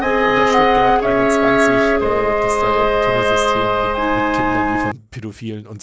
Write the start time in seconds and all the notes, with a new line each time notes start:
0.00 C4 G#4 D#5 G#5
0.51 F#5
1.00 C#4 C#5 E5
2.00 G#3 C5 D#5
3.94 D#4 G#5